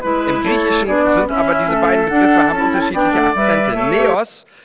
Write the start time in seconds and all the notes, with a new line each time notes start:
0.00 G#3 E4 B4
0.43 A3 A4 C#5
0.86 B3 D4 G#4 D5
1.04 F#4
1.24 C#4 E4 E5
1.66 A3 A4
2.08 D4 F#5
2.50 C#4 E4 A5
2.72 G5
2.80 A5
2.93 B3 D4 D5 G5
3.11 A3 F#5
3.35 G3 B4 E5
3.74 A3 A4 C#5
3.96 G4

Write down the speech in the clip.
Im Griechischen sind aber diese beiden Begriffe, haben unterschiedliche Akzente. Neos